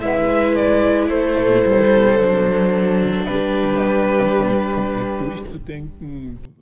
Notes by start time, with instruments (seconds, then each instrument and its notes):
0.00 cello G#3, viola E4, violin B4 E5
0.55 violin D5
1.09 cello A3, violin A4 C5
1.65 cello G3
2.18 cello F#3, viola D4
3.25 cello G3, violin G4 B4